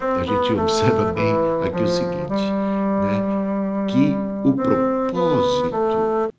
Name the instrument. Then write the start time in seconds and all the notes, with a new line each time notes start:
bassoon
0.00 C4
0.26 B3
0.56 A3
1.14 E3
1.71 F3
2.28 G3
4.56 C4
5.13 B3
5.71 A3